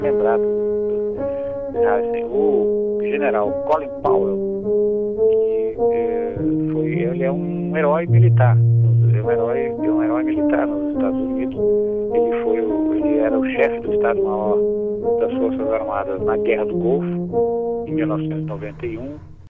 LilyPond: \new Staff \with { instrumentName = "tuba" } { \time 4/4 \tempo 4 = 104 gis2 cis'4 ais4 | gis2 cis'4 g4 | gis4 a4 ais4 dis4 | f2 ais,2 |
ais4 dis'4 d'4 c'4 | gis4 ais4 dis'8 d'8 c'8 ais8 | gis8 g8 gis4 ais8 c'8 cis'4 | gis4 f4 ais4 dis4 | }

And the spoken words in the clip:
lembrado, Heisen. O general Colin Powell, que é, foi, ele é um herói militar, é um herói, é um herói militar nos Estados Unidos. Ele foi, o, ele era o chefe do Estado-Maior das Forças Armadas na Guerra do Golfo em 1991